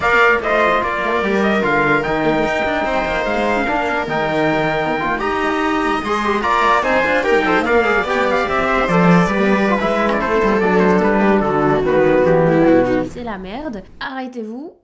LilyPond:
<<
  \new Staff \with { instrumentName = "trumpet" } { \time 4/4 \tempo 4 = 147 f''4 dis''4 d''4. dis''8 | f''4 g''2. | f''2 g''2~ | g''8. ais''2 c'''4 ais''16~ |
ais''8. gis''4 g''4 f''4 g''16~ | g''16 f''8 e''4 d''2~ d''16 | e''8. d''16 c''4 d''8 c''8 b'4 | a'4 b'4 g'4 fis'4 | }
  \new Staff \with { instrumentName = "viola" } { \time 4/4 d''4 c''4 ais'2~ | ais'2. c''4~ | c''4 ais'2.~ | ais'8. dis''2. d''16~ |
d''8. c''4 ais'8 c''8 d''4~ d''16~ | d''4~ d''16 c''4. b'4~ b'16~ | b'4 a'2~ a'8 g'8 | fis'2~ fis'8 e'4 dis'8 | }
  \new Staff \with { instrumentName = "trombone" } { \time 4/4 ais'4 f'2 g'4 | f'4 dis'2.~ | dis'4 d'4 dis'2~ | dis'16 f'8 g'2 gis'8 g'8 f'16~ |
f'8. dis'8 f'8 g'8 a'8 ais'8 gis'8 g'16~ | g'4.~ g'16 a'4 g'4 f'16 | e'2 d'2~ | d'4 b2. | }
  \new Staff \with { instrumentName = "cello" } { \time 4/4 ais4 a4 ais4 g4 | d4 dis4 dis'8 d'8 c'8 ais8 | gis4 ais4 dis2~ | dis8. dis'2 gis4 ais16~ |
ais8. c'8 d'8 dis'4 ais4 b16~ | b8. c'4 f4 g4~ g16 | gis4 a8 g8 fis4 g4 | d4 dis4 e4 b,4 | }
>>